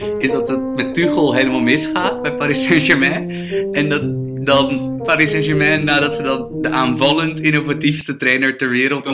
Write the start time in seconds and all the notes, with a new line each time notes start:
0.00 G#3
0.28 A#3
0.47 C4
1.02 D4
1.47 D#4
2.02 B3
2.51 C4
3.00 F3
3.50 G3
4.00 C3
4.50 C4
5.00 A#3
5.23 G#3
5.51 G3
5.76 D#3
6.00 A#3
6.50 D#3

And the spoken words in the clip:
is dat het met Tuchel helemaal misgaat bij Paris Saint-Germain. En dat dan Paris Saint-Germain, nadat ze dan de aanvallend innovatiefste trainer ter wereld Dat